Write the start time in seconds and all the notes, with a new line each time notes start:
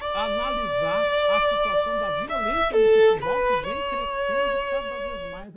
0.00 D5
2.29 E5
2.72 A4
3.21 B4
3.63 C#5